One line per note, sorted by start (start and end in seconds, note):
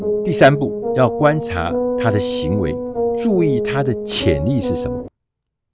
0.00 0.82 G#3
0.82 1.66 A#3
1.69 2.94 B3
2.94 3.34 A#3
3.34 4.19 G#3
4.19 4.62 C#4
4.62 5.04 B3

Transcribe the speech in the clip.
第三步要观察他的行为，注意他的潜力是什么，